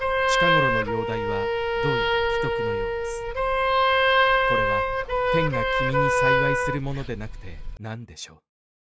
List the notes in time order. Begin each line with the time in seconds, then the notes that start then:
0.00 C5
0.86 A#4
3.35 C5
5.08 B4
5.51 C5
5.92 B4